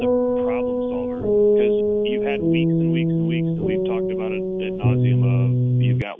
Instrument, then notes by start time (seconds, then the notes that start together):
tuba
0.00 B3
1.22 G#3
2.39 E3
3.61 F#3
4.83 B2